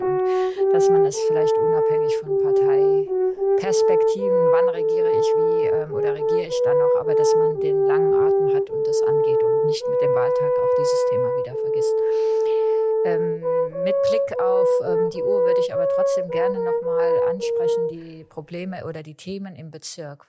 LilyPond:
\new Staff \with { instrumentName = "horn" } { \time 4/4 \tempo 4 = 107 fis'4 g'4 a'2 | g'4. fis'8 g'8 a'4 b'8~ | b'8 a'2 gis'8 a'8 b'8~ | b'8 a'4 g'2 a'8~ |
a'4. b'2~ b'8~ | b'8 a'2.~ a'8 | b'8 cis''4 b'4 a'8 b'4 | cis''4 b'8 ais'8 b'4 ais'4 | }